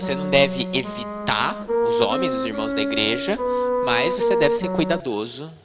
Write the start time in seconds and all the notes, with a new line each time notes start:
0.00 F#3
0.82 G#3
1.67 A#3
2.08 C4
2.50 C#4
3.36 B3
4.17 A#3
4.59 F#3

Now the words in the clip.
você não deve evitar os homens, os irmãos da igreja, mas você deve ser cuidadoso